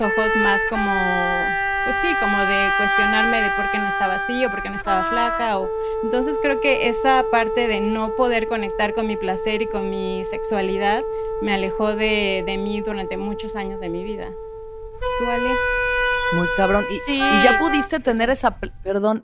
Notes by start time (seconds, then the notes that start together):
0.00 A4
0.73 G4
4.84 E4
5.51 A4
15.01 B4
17.18 G4